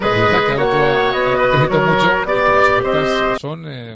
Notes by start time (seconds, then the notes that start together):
0.00 G#3 G#4 B4 D#5
0.56 A#3 F#4 C#5 F#5
1.11 B3 D#5
1.37 B4
1.67 F#3 A#4 C#5
2.24 B3 G4 D5
2.82 C4 C5 D#5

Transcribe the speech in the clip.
Pero es verdad que ahora todo ha, crecido mucho y que las ofertas son, eh,